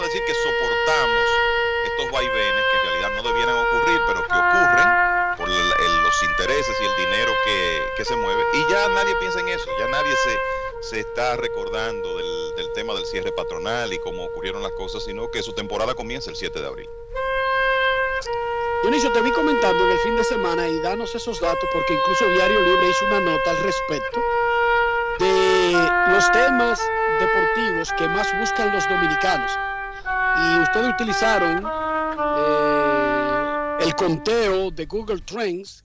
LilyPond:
\new Staff \with { instrumentName = "oboe" } { \time 4/4 \tempo 4 = 56 ais'2 c''4 ais'4 | f'4 d''4 c''4. ais'8~ | ais'4 c''4 ais'2~ | ais'1 |
c''4 ais'2. | c''2~ c''8 ais'4 a'8 | f'4 a'4 g'2 | fis'4 g'8 dis'8 d'2 | }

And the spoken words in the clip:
a decir que soportamos estos vaivenes que en realidad no debieran ocurrir, pero que ocurren por los intereses y el dinero que, que se mueve. Y ya nadie piensa en eso, ya nadie se, se está recordando del, del tema del cierre patronal y cómo ocurrieron las cosas, sino que su temporada comienza el 7 de abril. Dionisio, te vi comentando en el fin de semana y danos esos datos porque incluso Diario Libre hizo una nota al respecto de los temas deportivos que más buscan los dominicanos. Y ustedes utilizaron eh, el conteo de Google Trends,